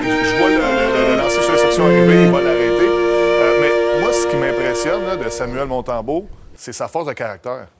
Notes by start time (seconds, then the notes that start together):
0.00 D#4 A#4 G5
0.59 A3 C4 C5 F5
0.93 D#5
1.18 A#3 F4 A#4 D5
1.76 F3 A4 C5
2.08 D#5
2.32 A#3 A#4 D5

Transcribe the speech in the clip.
je vois le, le- le- le lancer sur réception arriver, il va l'arrêter. Euh, mais moi, ce qui m'impressionne de Samuel Montembeau, c'est sa force de caractère.